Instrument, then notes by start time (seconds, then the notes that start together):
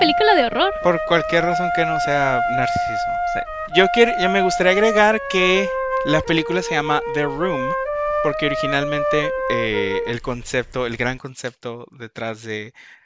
flute
0.00 F5
0.47 D#5
1.37 F5
3.45 D#5
3.70 F5
4.60 D#5
5.09 C#5
5.53 C5
6.24 A#4
7.39 C5
7.85 D5
8.31 D#5
8.78 D5
9.22 C5
9.72 A#4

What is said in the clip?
película de horror. Por cualquier razón que no sea narcisismo. Sí. Yo quiero, yo me gustaría agregar que la película se llama The Room porque originalmente eh, el concepto, el gran concepto detrás de